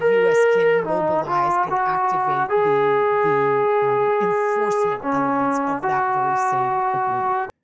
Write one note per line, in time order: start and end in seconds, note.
0.00 0.83 A#4
0.83 1.25 D#4
1.25 1.67 F4
1.70 2.49 F#4
2.49 4.99 G#4
5.02 5.82 C#4
5.82 7.48 F#4